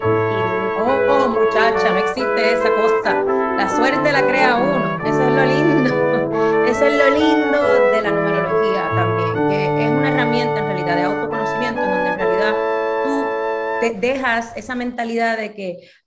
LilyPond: <<
  \new Staff \with { instrumentName = "trumpet" } { \time 4/4 \tempo 4 = 138 cis''2 b'4 cis''4 | d''4 b'4 c''4 b'8 a'8~ | a'4. b'4 cis''4 d''8~ | d''2~ d''8 cis''8 d''8 e''8~ |
e''8 fis''4 e''4 d''4 cis''8~ | cis''4. fis''2~ fis''8~ | fis''2 a''4 gis''4 | a''1 | }
  \new Staff \with { instrumentName = "horn" } { \time 4/4 a'2 b'4 a'4~ | a'4 b'4. a'8 g'4 | fis'16 e'16 fis'8 e'8 d'4 e'4 fis'8~ | fis'4. e'2 a'8~ |
a'4. b'4 gis'4 a'8~ | a'1~ | a'2. b'4 | cis''1 | }
  \new Staff \with { instrumentName = "trombone" } { \time 4/4 e'1 | fis'4 e'2 d'8 e'8~ | e'8 d'8 c'8 b8 a8 g4 a8~ | a4. b4 a4. |
e'8 d'8 cis'8 b4 e'4.~ | e'4. d'2~ d'8~ | d'2 e'4 d'4 | e'1 | }
  \new Staff \with { instrumentName = "tuba" } { \time 4/4 a,4 a4 gis4 a8 g8 | fis4 gis4 a4 b8 c'8~ | c'8 d'8 d8 g8 fis8 e4 d8~ | d4. gis4 a4 cis'8~ |
cis'8 d'4 gis4 e4 a8~ | a8 a,4 d2~ d8~ | d4 d'4 cis'4 b4 | a1 | }
>>